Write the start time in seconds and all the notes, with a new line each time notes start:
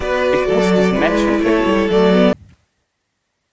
0.00 B3 F#4 B4 D5
0.45 F#3 A4
0.94 G#3 E4 B4
1.39 A3 A4 C#5
1.64 G3
1.90 F#3 A3 D5
2.13 B3